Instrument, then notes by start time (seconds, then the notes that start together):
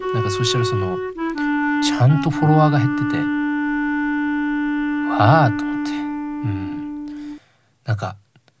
clarinet
0.00 F#4
1.15 E4
1.33 D4
2.05 C#4
2.29 D4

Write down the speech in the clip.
なんかそしたらそのちゃんとフォロワーが減っててわあと思って。うん。なんか